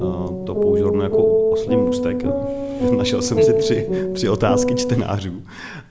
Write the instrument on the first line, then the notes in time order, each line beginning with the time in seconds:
tuba
0.00 F#3
0.53 G#3
1.11 A3
1.68 B3
2.24 C#4
2.80 B3
3.34 A3
3.87 F#3
4.46 B3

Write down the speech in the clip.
To použil jako oslý můstek. Našel jsem si tři, tři otázky čtenářů,